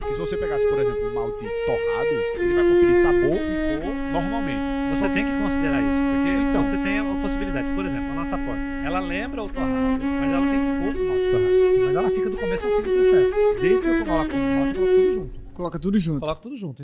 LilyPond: \new Staff \with { instrumentName = "viola" } { \time 4/4 \tempo 4 = 126 gis'2. ais'4~ | ais'4 f'2 dis'4 | cis'1~ | cis'1~ |
cis'1 | c'4 cis'2 fis'4~ | fis'2 ais'8 gis'8 fis'4 | gis'8 fis'8 e'8 dis'8 cis'4 fis'4 | }